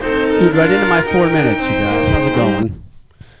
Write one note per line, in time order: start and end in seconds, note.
0.00 0.51 C4
0.00 0.52 D#4
0.00 0.53 A4
0.00 0.26 C5
0.29 0.54 A#4
0.51 1.04 D4
0.51 1.05 F4
0.51 1.57 A#4
0.51 1.05 F5
1.05 2.63 D#4
1.05 1.31 D#4
1.05 2.63 G5
1.34 1.56 D4
1.56 1.83 C4
1.56 2.63 C5
1.87 2.08 A#3
2.08 2.35 G#3
2.37 2.63 G3